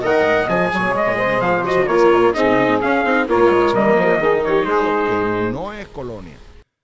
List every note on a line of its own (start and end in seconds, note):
0.00 0.48 D#3
0.00 0.48 A#4
0.00 0.70 D#5
0.00 0.49 F#5
0.48 0.71 F3
0.48 1.64 G#4
0.48 0.95 G#5
0.73 0.92 F#3
0.73 1.16 C#5
0.92 1.39 G#3
0.92 1.41 D#5
1.16 1.86 C5
1.40 1.86 F3
1.40 1.64 F5
1.64 1.87 F#4
1.64 1.86 D#5
1.86 2.33 A#3
1.86 2.33 F4
1.86 2.34 A#4
1.86 2.33 C#5
2.33 2.82 C4
2.33 2.80 D#4
2.33 3.26 G#4
2.33 2.80 D#5
2.81 3.05 C#4
2.81 3.04 C#4
2.81 3.27 F5
3.04 3.27 C4
3.04 3.28 D#4
3.26 3.50 A#3
3.26 3.74 F4
3.26 4.19 A#4
3.26 3.74 C#5
3.50 3.73 G#3
3.74 3.96 G3
3.74 4.20 A#3
3.74 4.44 D#5
3.96 4.19 F3
4.19 4.65 D#3
4.19 5.62 D#4
4.19 4.42 G#4
4.44 4.66 G4
4.44 4.64 C#5
4.64 5.58 G#3
4.64 5.59 G#4
4.64 5.57 C5